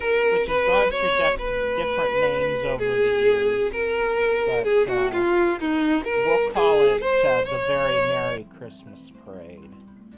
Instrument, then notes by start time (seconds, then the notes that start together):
violin
0.00 A#4
0.46 B4
0.90 C#5
1.38 B4
2.78 G#4
3.72 A#4
4.64 G#4
4.88 F#4
5.13 F4
5.60 D#4
6.04 A#4
6.55 G#4
7.01 C5
7.45 C#5